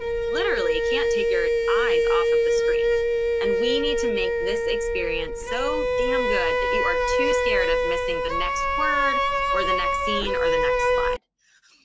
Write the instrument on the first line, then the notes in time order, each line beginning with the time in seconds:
viola
0.00 A#4
5.46 B4
8.29 C#5
10.25 B4